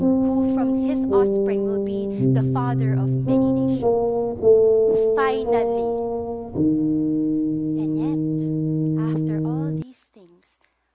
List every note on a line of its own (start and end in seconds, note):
0.00 1.09 C4
1.09 2.18 G3
2.18 3.26 C3
3.26 3.81 C4
3.81 4.36 A#3
4.41 5.45 A3
5.45 6.54 A#3
6.55 9.82 D#3